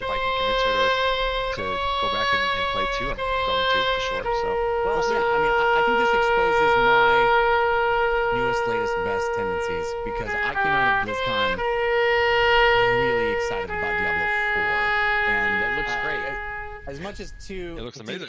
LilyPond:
\new Staff \with { instrumentName = "oboe" } { \time 4/4 \tempo 4 = 114 c''2. cis''4~ | cis''2 c''2 | ais'1~ | ais'1~ |
ais'2.~ ais'8 gis'8 | g'4 c''4 ais'2~ | ais'2 gis'2~ | gis'1 | }